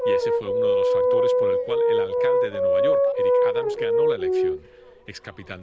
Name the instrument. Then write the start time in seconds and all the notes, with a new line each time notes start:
horn
0.00 B4
0.20 A#4
0.44 B4
1.67 A#4
2.08 B4
2.51 C#5
3.14 B4
3.53 A#4
3.62 G#4
3.77 A#4
4.18 F#4